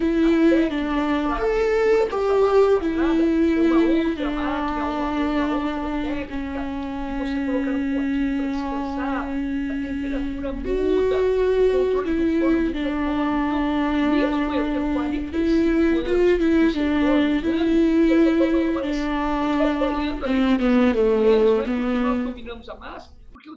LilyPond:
\new Staff \with { instrumentName = "viola" } { \time 4/4 \tempo 4 = 86 e'4 d'4 a'4 g'4 | e'2 d'2~ | d'4 cis'2.~ | cis'2.~ cis'16 fis'8.~ |
fis'4~ fis'16 e'4 d'4.~ d'16~ | d'2 e'4 f'8 e'8 | d'4 e'2 d'4~ | d'4 c'8 b8 a4 b4 | }